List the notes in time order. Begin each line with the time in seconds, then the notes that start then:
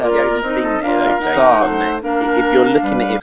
0.00 A#3 F4 A#4 D5
0.41 C4 D#4 D#5
0.62 A4
0.81 D4 F4 A#4 F5
1.19 D#4 F#5
1.62 A3 C5
2.01 A#3 D4 A#4 F5
2.82 G3 B4